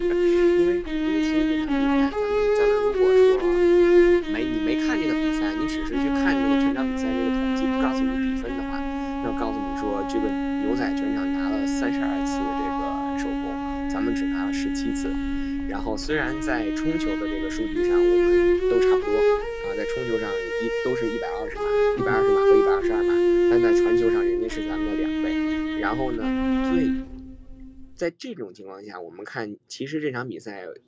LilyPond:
\new Staff \with { instrumentName = "viola" } { \time 4/4 \tempo 4 = 71 f'4 dis'4 cis'8 gis'4 fis'8 | f'4 dis'2 cis'4 | c'2 cis'2~ | cis'1~ |
cis'2. dis'4~ | dis'4 f'4 fis'8 gis'8 ais'4~ | ais'4. gis'8 g'4 f'4~ | f'4 dis'2 c'4 | }